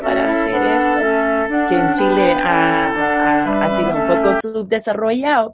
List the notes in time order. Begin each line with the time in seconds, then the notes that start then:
0.00 C#4 F#4 A4 E5
0.24 E4
0.49 B3 D4 F#5
0.98 A3 C#4 E5
1.48 D4 F#5
1.70 C#4
1.96 B3 B4 G5
2.43 C#4 A4
2.49 E4
2.94 D4 F#5
3.44 G3 B4 E5
3.68 C#4
3.82 B3
3.93 A3 C#4 A4
4.22 G4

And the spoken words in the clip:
para hacer eso, que en Chile ha, sido un poco subdesarrollado,